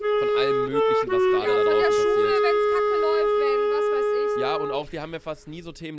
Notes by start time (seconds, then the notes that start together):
0.00 G#4
0.71 A4
1.06 F#4
1.41 G#4